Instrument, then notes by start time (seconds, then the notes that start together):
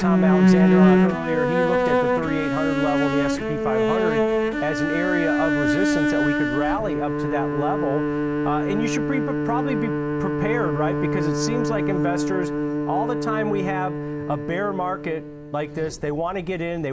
cello
0.00 F#3
1.10 B3
2.23 C#4
3.39 A3
4.52 D4
6.79 D3